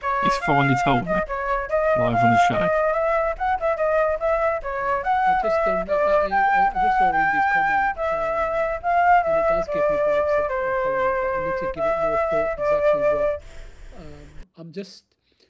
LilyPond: \new Staff \with { instrumentName = "flute" } { \time 4/4 \tempo 4 = 143 cis''4 f''4. dis''8 cis''4 | dis''4 f''4 dis''4 e''4 | fis''8 e''8 dis''4 e''4 cis''4 | fis''4 e''4 d''4 g''4 |
fis''4 g''2 e''4~ | e''4 f''4 e''4 d''4~ | d''4 c''2. | e''2 d''2 | }